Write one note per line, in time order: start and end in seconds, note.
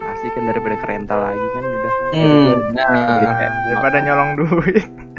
0.00 1.04 A4
1.09 1.61 B4
1.61 2.15 C5
2.17 2.72 D5
2.75 3.00 E5
3.00 3.28 F5
3.28 4.35 G5